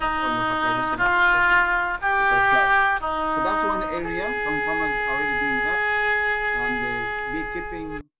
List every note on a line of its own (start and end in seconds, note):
0.00 0.97 D#4
0.97 1.97 F4
2.01 3.00 G4
3.00 4.00 D#4
4.03 8.01 G#4